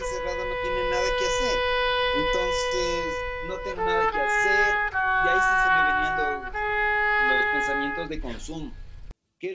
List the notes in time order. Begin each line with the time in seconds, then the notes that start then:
0.00 B4
3.77 A4
4.12 G#4
4.92 F#4
6.53 G#4